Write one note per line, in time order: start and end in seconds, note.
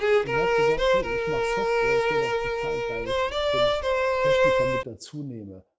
0.00 0.25 G#4
0.26 0.77 A#4
0.77 1.02 C5
1.02 3.06 A#4
3.06 3.31 C5
3.31 3.82 D5
3.82 4.83 C5